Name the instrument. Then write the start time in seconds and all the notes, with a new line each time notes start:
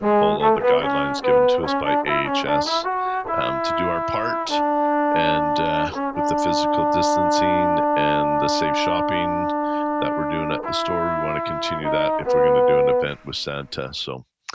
trombone
0.01 G#3
0.40 A3
0.60 B3
0.82 C#4
1.21 B3
1.65 C#4
1.84 D4
2.07 E4
2.25 C#4
2.47 D4
2.65 E4
2.84 F#4
3.27 E4
4.49 D4
5.94 C#4
6.14 D4
10.64 E4
11.83 D#4
12.25 B3